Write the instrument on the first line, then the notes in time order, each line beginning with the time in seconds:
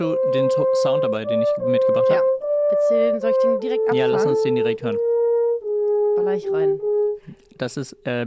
horn
0.00 C5
1.23 D5
1.59 C5
2.41 D5
3.20 C5
3.59 A4
4.81 A#4
5.61 G#4
6.42 G4
6.79 G#4